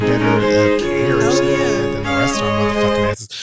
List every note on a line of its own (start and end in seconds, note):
0.00 0.81 G#3
0.00 0.18 C4
0.00 0.40 D#4
0.00 0.19 G#4
0.18 0.38 C#4
0.18 0.39 A#4
0.39 0.80 D#4
0.39 2.03 G#4
0.39 0.80 C5
0.80 2.04 C#3
0.80 2.01 F4
0.80 2.04 C#5
2.03 2.34 C#4
2.03 3.14 G#4
2.03 2.74 C#5
2.03 2.31 F5
2.31 3.14 G#3
2.31 3.12 D#5
2.74 3.14 C5